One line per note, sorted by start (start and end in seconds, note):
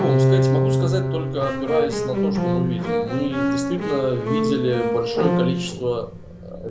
0.00 1.42 C3
1.43 1.66 C4
1.66 1.89 A#3
1.90 2.13 G#3
2.13 2.35 G3
2.35 2.83 F3
2.84 3.07 A#3
3.07 3.31 C4
3.31 3.78 C#4
3.79 4.25 G#3
4.25 4.71 A3
4.71 5.18 A#3
5.21 5.68 F3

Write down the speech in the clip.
вам сказать, могу сказать только опираясь на то, что мы видим. Мы действительно видели большое количество э,